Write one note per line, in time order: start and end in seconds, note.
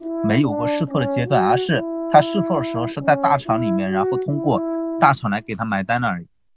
0.00 0.42 E4
0.42 0.85 D4
0.85 1.25 C#4
1.25 1.68 F#4
1.68 2.97 E4
2.98 3.41 C#4
3.45 3.86 E4
3.86 4.27 F#4
4.27 5.13 E4